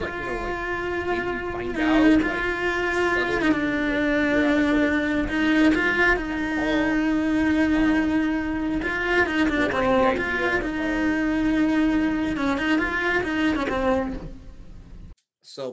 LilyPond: \new Staff \with { instrumentName = "cello" } { \time 4/4 \tempo 4 = 136 f'1 | dis'4 f'2~ f'8. dis'16 | d'1 | dis'4 f'4 dis'2~ |
dis'1 | f'4 dis'8 d'8 c'4 f'4 | dis'1 | cis'8 dis'8 f'4 dis'8. cis'16 c'4 | }